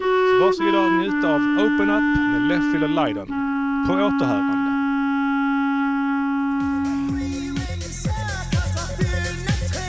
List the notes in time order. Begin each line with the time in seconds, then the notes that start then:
0.00 F#4
0.56 E4
1.04 D4
3.28 C#4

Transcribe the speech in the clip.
Så varsågoda och njut av Open Up med Leffil och Lydon. På återhörande.